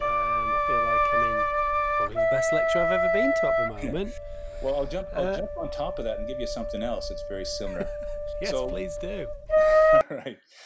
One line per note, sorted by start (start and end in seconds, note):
0.00 2.09 D5
2.14 3.68 E5
3.68 9.47 D5
9.49 10.01 D#5